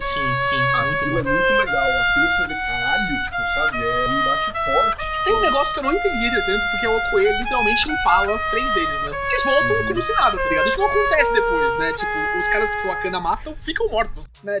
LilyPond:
\new Staff \with { instrumentName = "oboe" } { \time 4/4 \tempo 4 = 145 cis''2. c''4 | f''2 fis''2 | f''4 dis''2 e''4 | dis''2 f''2~ |
f''4. fis''8 gis''4 fis''8 f''8 | dis''2 cis''2 | dis''4 c''4 cis''4 ais'4~ | ais'4 gis'2. | }